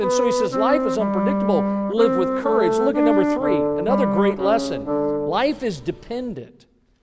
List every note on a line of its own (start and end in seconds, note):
0.00 0.48 B3
0.51 0.98 C4
0.98 1.95 G3
1.96 2.42 C4
2.42 2.91 A3
2.93 3.39 D4
3.39 3.86 D3
3.86 4.34 G3
4.35 4.84 C#3
4.84 5.32 D3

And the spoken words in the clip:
And so he says, Life is unpredictable. Live with courage. Look at number three, another great lesson. Life is dependent.